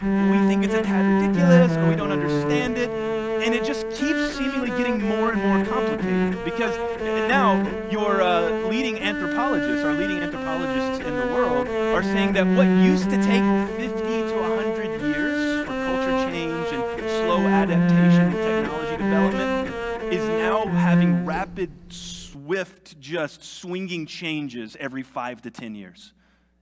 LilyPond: \new Staff \with { instrumentName = "cello" } { \time 4/4 \tempo 4 = 90 g4 a16 g8. f8 e8 d4 | a2 d'8 cis'8 b8 a8 | g8 a8 fis8 ais4 a8 g8 a8~ | a4. d'2 c'8~ |
c'8 b4 a8 g8 fis4 g8~ | g8 a2 d'4 c'8~ | c'8 ais4 a8 g8 f4 a8 | ais8 g8 c'8 ais8 a4 f4 | }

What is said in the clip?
we think it's a tad ridiculous or we don't understand it. And it just keeps seemingly getting more and more complicated because now your uh, leading anthropologists, our leading anthropologists in the world, are saying that what used to take 50 to 100 years for culture change and slow adaptation and technology development is now having rapid, swift, just swinging changes every five to 10 years